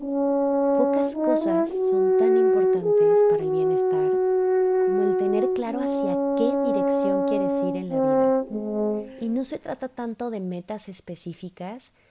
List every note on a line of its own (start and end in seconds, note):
0.00 1.13 C#4
1.13 1.40 D#4
1.40 1.68 E4
1.70 2.81 F#4
2.81 3.38 G#4
3.38 5.65 F#4
5.65 7.88 C#4
7.88 8.45 C4
8.50 9.06 G#3